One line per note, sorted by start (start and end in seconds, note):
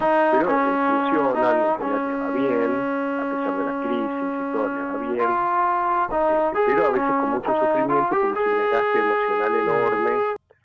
0.00 0.45 D#4
0.46 1.34 C#4
1.34 1.79 D#4
1.81 5.19 C#4
5.19 6.09 F4
6.11 6.54 D#4
6.54 6.95 G#4
6.95 7.40 C#4
7.47 7.89 D#4
7.89 8.11 F4
8.11 8.34 G4
8.35 10.36 G#4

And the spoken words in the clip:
pero eh, funcionan, en general les va bien, a pesar de la crisis y todo, les va bien, este, pero a veces con mucho sufrimiento porque es un desgaste emocional enorme,